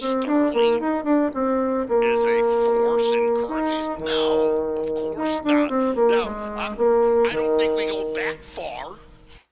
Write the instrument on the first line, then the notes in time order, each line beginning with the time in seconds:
bassoon
0.00 C4
0.26 D4
0.53 A#3
0.80 D#4
1.04 D4
1.34 C4
1.88 A#3
3.48 D#4
3.98 D#3
5.16 D#4
5.43 D4
5.68 C4
5.95 A#3
6.23 G#3
6.77 A#3
7.30 D#3